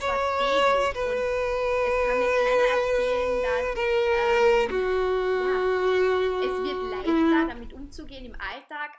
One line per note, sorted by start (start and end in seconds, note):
0.00 0.94 C#5
0.94 3.75 B4
3.75 4.69 A#4
4.70 7.04 F#4
7.04 7.51 E4